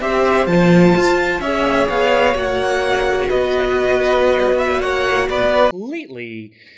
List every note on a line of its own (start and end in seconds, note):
0.00 0.46 C4
0.00 0.47 G4
0.00 1.42 C5
0.00 0.46 E5
0.46 0.93 F3
0.46 1.41 F4
0.46 1.40 A5
0.96 1.40 F4
1.40 1.87 C#4
1.40 2.34 G#4
1.40 3.29 C#5
1.40 1.87 E5
1.88 2.34 B3
1.88 2.36 F5
2.34 3.28 A#3
2.34 5.71 F#4
2.34 3.29 F#5
3.29 4.81 B3
3.29 4.81 B4
3.29 4.58 D#5
4.58 4.81 E5
4.81 5.28 A#3
4.81 5.28 C#5
4.81 5.28 F#5
5.29 5.71 B3
5.29 5.71 B4
5.29 5.71 D5